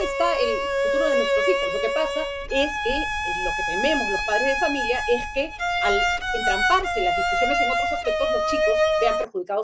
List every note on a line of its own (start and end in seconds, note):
0.00 2.47 C#5
2.49 5.58 G#5
5.58 6.20 F5
6.20 6.82 F#5
6.83 8.04 F5
8.04 9.24 D#5